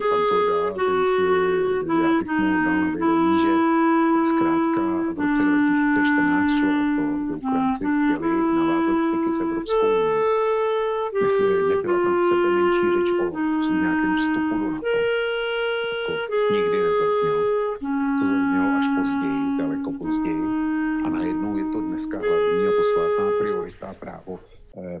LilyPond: \new Staff \with { instrumentName = "clarinet" } { \time 4/4 \tempo 4 = 81 gis'4 fis'4. e'8 dis'4 | e'2. d'4~ | d'2 c'8 d'8 e'4~ | e'4 a'2 g'4 |
f'2 dis'2 | ais'2 gis'2 | cis'2. dis'4~ | dis'2 gis'2 | }